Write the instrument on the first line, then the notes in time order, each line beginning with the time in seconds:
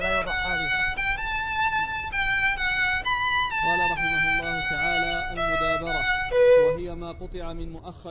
violin
0.00 E5
0.26 F#5
0.96 G5
1.17 A5
2.11 G5
2.56 F#5
3.04 B5
3.50 A5
3.96 G5
4.42 F#5
5.36 E5
5.86 F#5
6.31 B4